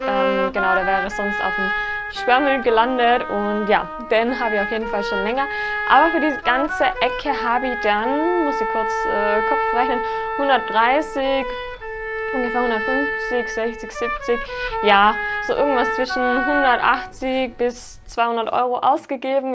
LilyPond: \new Staff \with { instrumentName = "oboe" } { \time 4/4 \tempo 4 = 112 c'4 f'8 g'8 gis'2 | g'4 dis'2. | gis'4 ais'4 gis'2 | e'8 fis'8 b'8 a'8 gis'4 a'4~ |
a'1~ | a'4 b'4 a'2~ | a'2 d''8 cis''8 b'8 a'8 | gis'4 a'4 fis'2 | }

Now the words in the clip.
Ähm, genau, der wäre sonst auf dem Sperrmüll gelandet. Und ja, den habe ich auf jeden Fall schon länger. Aber für die ganze Ecke habe ich dann, muss ich kurz äh, Kopf rechnen, 130 ungefähr 150, 60, 70, ja, so irgendwas zwischen 180 bis 200 Euro ausgegeben.